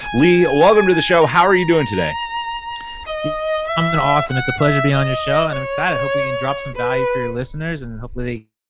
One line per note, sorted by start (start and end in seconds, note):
0.00 1.21 G#5
1.21 3.04 A#5
3.06 3.67 D#5
3.67 4.28 E5
4.29 4.59 F#5
4.59 4.89 E5
4.92 5.51 D#5
5.51 6.73 C#5
6.75 7.36 B4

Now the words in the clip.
Lee, welcome to the show. How are you doing today? I'm doing awesome. It's a pleasure to be on your show, and I'm excited. Hope we can drop some value for your listeners, and hopefully they